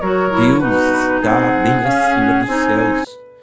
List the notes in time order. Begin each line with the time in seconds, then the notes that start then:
0.00 F#3 F#4 A#4 C#5
0.30 E4
0.59 B2 D#4 F#4 B4
1.21 C4 G#4 F#5
1.83 C#4 F5
2.12 F#5
2.45 C4 D#4 G#5